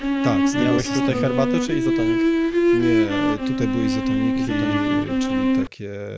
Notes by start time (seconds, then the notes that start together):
0.00 C#4
0.52 D4
0.85 C#4
1.11 B3
1.68 E4
2.52 F4
2.80 E4
3.08 D4
3.37 C4
4.48 D4
5.06 C4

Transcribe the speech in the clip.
tak, z tego Miałeś tutaj systemu- herbatę czy izotonik? Nie, tutaj były izotoniki, Izotoniki. czyli takie...